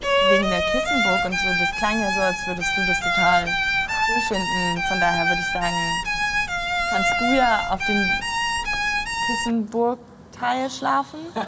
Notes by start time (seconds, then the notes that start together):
0.02 C#5
0.42 D#5
0.85 F5
1.31 G5
1.72 G#5
2.60 G5
3.01 F5
3.46 G5
3.88 A5
4.33 A#5
4.76 G5
5.61 A#5
6.05 G#5
6.47 F5
7.79 G5
8.21 A#5
8.65 G#5
9.05 A#5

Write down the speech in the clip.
wegen der Kissenburg und so, das klang ja so, als würdest du das total cool finden. Von daher würde ich sagen, kannst du ja auf dem Kissenburg-Teil schlafen.